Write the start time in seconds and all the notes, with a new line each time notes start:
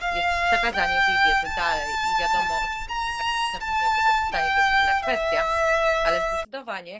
0.00 F5
0.73 G5
1.44 A5
2.88 A#5
3.60 A5
4.32 G5
5.02 E5